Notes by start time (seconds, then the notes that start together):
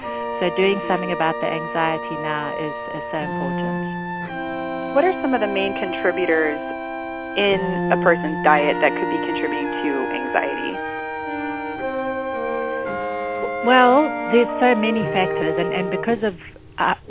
0.00 A#3 F4 D5 A#5
3.19 F3 C5 A5
4.25 C4 E4 G5
7.51 F3 F4 A5
8.56 D4 A#4 A#5
9.64 G#5
10.71 D#4 G5
11.25 D4
11.79 C4 C5
12.33 A#3
12.85 G#3 F5
13.92 A#3 D4 A#4
14.47 D#5
15.01 D#3 G4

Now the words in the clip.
So doing mm-hmm. something about the anxiety now is, is so important. What are some of the main contributors in a person's diet that could be contributing to anxiety? Well, there's so many factors, and, and because of uh,